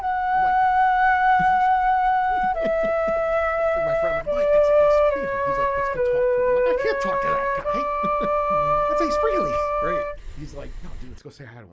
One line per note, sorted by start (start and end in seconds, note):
0.00 2.54 F#5
2.54 4.23 E5
4.26 5.10 D5
5.10 5.95 C#5
5.95 6.77 B4
6.77 7.61 C#5
7.63 10.17 D5